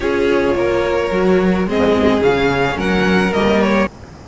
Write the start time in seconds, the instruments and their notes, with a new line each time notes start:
0.00 cello C#4, viola F4, violin G#4 C#5
0.54 cello A#3, violin A#4
1.11 cello F#3, viola F#4
1.66 cello G#3, viola C4, violin G#4 D#5
2.20 cello C#3, viola C#4, violin F5
2.76 cello F#3, violin A#4 F#5
3.33 cello G3, viola A#3, violin D#5
3.61 violin C#5